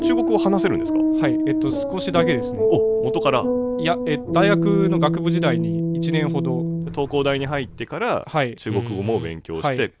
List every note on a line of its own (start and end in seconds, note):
0.00 0.84 E4
0.84 1.70 D#4
1.71 2.14 C#4
2.15 2.56 B3
2.56 3.41 A3
3.41 4.27 B3
4.27 6.84 E3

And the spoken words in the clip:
中国語を話せるんですか？はい。えっと少しだけですね。お元からいや、え大学の学部時代に1年ほど、東工大に入ってからはい、中国語も勉強して、うんはい。